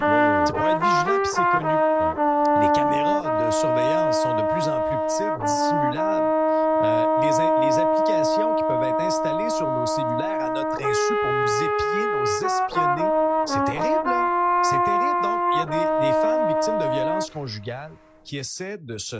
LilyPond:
\new Staff \with { instrumentName = "trombone" } { \time 4/4 \tempo 4 = 111 d'4 dis'8 f'8 g'8 f'8 dis'4 | d'2 dis'2~ | dis'2 d'4 dis'4~ | dis'1~ |
dis'1 | gis'2. fis'8 f'8 | dis'4 cis'8 dis'8 f'2~ | f'4 dis'2. | }